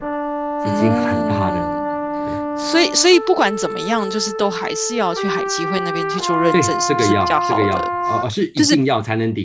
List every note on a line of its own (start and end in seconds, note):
0.00 3.10 D4
3.10 5.15 A4
5.15 6.19 G4
6.19 8.26 F4